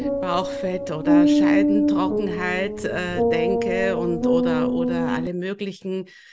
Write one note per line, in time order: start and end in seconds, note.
0.00 1.04 C#4
1.04 2.09 D4
2.09 3.14 G#3
3.16 4.21 A#3
4.21 5.26 B3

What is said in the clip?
Bauchfett oder Scheidentrockenheit äh, denke und oder oder alle möglichen